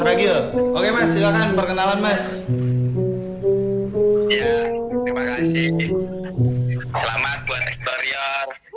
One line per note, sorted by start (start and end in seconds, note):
0.00 0.49 A#3
0.53 0.98 B3
0.98 1.46 E3
1.50 2.47 F#3
2.47 2.94 B2
2.94 3.42 F#3
3.42 3.90 G3
3.92 4.41 G#3
4.41 4.90 A#3
4.90 5.37 B3
5.37 5.86 E3
5.87 6.36 F#3
6.37 6.86 B2